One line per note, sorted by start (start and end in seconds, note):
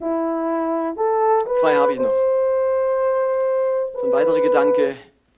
0.00 0.96 E4
0.96 1.45 A4
1.45 1.94 B4
1.96 3.93 C5
3.94 4.92 B4